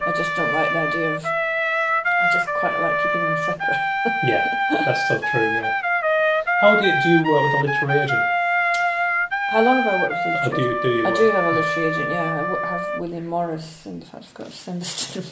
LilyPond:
\new Staff \with { instrumentName = "trumpet" } { \time 4/4 \tempo 4 = 147 d''2. e''4~ | e''4 f''4 d''2~ | d''8. g''2.~ g''16~ | g''8. gis''4 g''8 f''8 dis''4 f''16~ |
f''8. g''4 ais''4 gis''8 g''8 f''16~ | f''2~ f''8. g''4~ g''16~ | g''8. f''4 d''2~ d''16~ | d''1 | }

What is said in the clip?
I just don't like the idea of. I just quite like keeping them separate. yeah, that's so true. Yeah. How do you, do you work with a literary agent, How long have I worked with a literary? do you do you? I work? do have a Yeah. literary agent. Yeah, I have William Morris, and in fact, I've got to send this to them